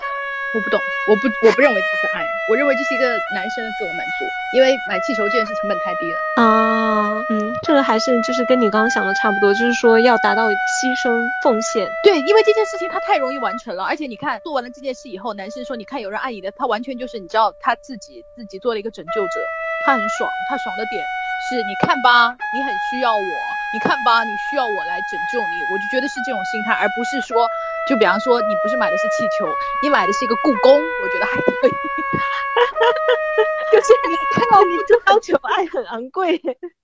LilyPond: \new Staff \with { instrumentName = "trumpet" } { \time 4/4 \tempo 4 = 55 cis''4. dis''8 e''4 fis''4~ | fis''8 e''8 dis''2 e''4 | g''4 fis''4. e''4.~ | e''8 d''2.~ d''8~ |
d''4. e''4 fis''4.~ | fis''8 gis''2.~ gis''8 | fis''4 e''4 dis''4 cis''4 | b'4 cis''4 dis''4 cis''4 | }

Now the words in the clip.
我不懂，我不，我不认为这是爱，我认为这是一个男生的自我满足，因为买气球这件事成本太低了啊。嗯，这个还是就是跟你刚刚想的差不多，就是说要达到牺牲奉献。对，因为这件事情他太容易完成了，而且你看做完了这件事以后，男生说你看有人爱你的，他完全就是你知道他自己自己做了一个拯救者，他很爽，他爽的点。是你看吧，你很需要我，你看吧，你需要我来拯救你，我就觉得是这种心态，而不是说，就比方说你不是买的是气球，你买的是一个故宫，我觉得还可以，就是你他要付出要求爱很昂贵，